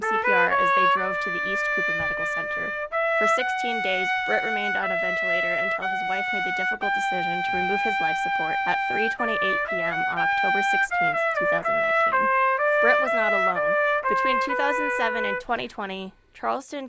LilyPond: \new Staff \with { instrumentName = "trumpet" } { \time 4/4 \tempo 4 = 124 a'8 b'8 cis''4 d''2~ | d''2 e''4 fis''4~ | fis''2 e''2 | fis''2 g''2~ |
g''2. d''4 | e''8 fis''8 g''4. f''8 e''8 d''8 | e''4 c''4 d''4 e''4 | d''4 c''4 b'2 | }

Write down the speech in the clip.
CPR as they drove to the East Cooper Medical Center. For 16 days, Britt remained on a ventilator until his wife made the difficult decision to remove his life support at 3:28 p.m. on October 16, 2019. Britt was not alone. Between 2007 and 2020, Charleston